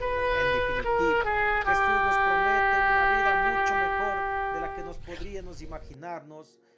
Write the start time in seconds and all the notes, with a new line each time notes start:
0.00 B4
0.84 A#4
1.24 G#4
1.65 G4